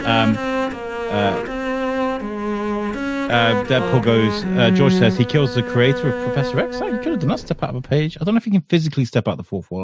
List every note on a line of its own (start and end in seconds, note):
0.00 0.34 C#4
0.34 0.71 C4
0.71 1.45 A#3
1.46 2.20 C4
2.20 2.94 G#3
2.94 3.31 C#4
3.33 3.65 B3
3.65 4.02 A#3
4.05 4.42 G#3
4.42 5.15 F#3
5.15 7.37 B3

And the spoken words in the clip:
Um, uh, uh, Deadpool Oh. goes, uh, George says he kills the creator of Professor X. Oh, he could have done that, step out of a page. I don't know if he can physically step out the fourth wall.